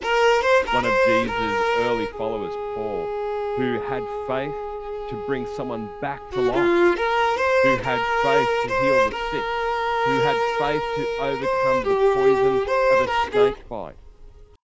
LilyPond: \new Staff \with { instrumentName = "violin" } { \time 4/4 \tempo 4 = 142 ais'4 c''8 ais'8 c''4 ais'4~ | ais'4 gis'2.~ | gis'1~ | gis'2. fis'8 f'8~ |
f'8 ais'4 c''4 ais'4.~ | ais'8 c''4 ais'2~ ais'8~ | ais'2. c''4 | g'2 c''4 ais'8 gis'8 | }